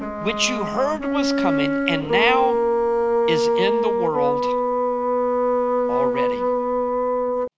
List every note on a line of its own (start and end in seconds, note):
0.00 0.98 G#3
0.98 2.02 C#4
2.07 4.11 A#3
4.11 7.48 B3